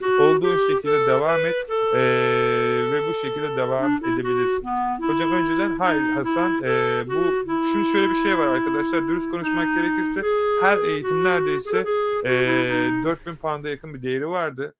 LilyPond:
\new Staff \with { instrumentName = "clarinet" } { \time 4/4 \tempo 4 = 147 fis'4 g'4 a'4 b'4 | a'1~ | a'4~ a'16 d'8 e'8 fis'4 b8.~ | b16 e'2 dis'4 e'8.~ |
e'16 a'4 fis'4 e'4.~ e'16~ | e'2. dis'4~ | dis'4 gis'2 fis'4~ | fis'8 gis'16 a'16 gis'4 fis'8 e'8 dis'4 | }